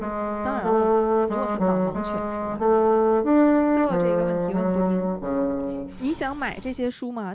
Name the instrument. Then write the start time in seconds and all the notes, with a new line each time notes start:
bassoon
0.00 G#3
0.62 A3
1.29 G#3
1.58 F#3
1.93 G#3
2.58 A3
3.23 D4
3.89 F3
4.52 F#3
5.21 C#3